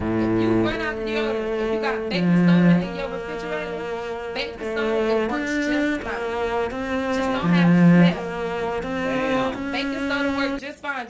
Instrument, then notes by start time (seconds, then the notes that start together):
cello
0.00 A2
0.73 A3
2.12 F3
2.82 A#3
4.59 A3
5.29 D4
6.02 A#3
6.71 C4
7.42 F3
8.12 A#3
8.82 C4
9.53 C#4